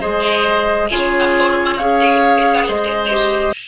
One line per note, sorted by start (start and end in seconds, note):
0.00 0.90 G#3
0.00 0.88 G#4
0.00 0.89 C5
0.00 0.88 D#5
0.90 1.78 C#3
0.90 1.78 F4
0.90 1.77 G#4
0.90 1.77 C#5
1.77 2.66 C#4
1.77 3.10 G#4
1.77 2.65 C#5
1.77 2.65 F5
2.67 3.53 G#3
2.67 3.53 C5
2.67 3.53 D#5
3.10 3.53 G4